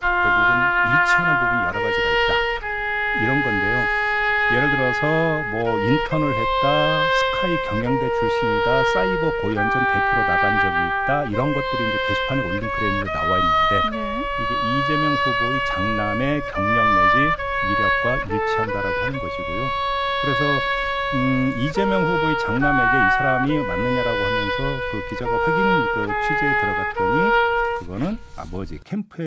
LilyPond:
\new Staff \with { instrumentName = "oboe" } { \time 4/4 \tempo 4 = 69 f'2 ais'4 gis'4~ | gis'2~ gis'8 ais'8 c''4~ | c''4 ais'2 g'4~ | g'4 c''4. cis''8 dis''4 |
cis''2. d''4 | cis''4 a'8 b'8 cis''2~ | cis''4 ais'4 fis'4 b'4~ | b'4 ais'4 gis'4 ais'4 | }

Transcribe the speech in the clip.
결국은 일치하는 부분이 여러 가지가 있다. 이런 건데요. 예를 들어서 뭐 인턴을 했다, 스카이 경영대 출신이다, 사이버 고연전 대표로 나간 적이 있다 이런 것들이 이제 게시판에 올린 글에 나와 있는데 네. 이게 이재명 후보의 장남의 경력 내지 이력과 일치한다라고 하는 것이고요. 그래서 음, 이재명 후보의 장남에게 이 사람이 맞느냐라고 하면서 그 기자가 확인 그 취재에 들어갔더니 그거는 아버지 캠프에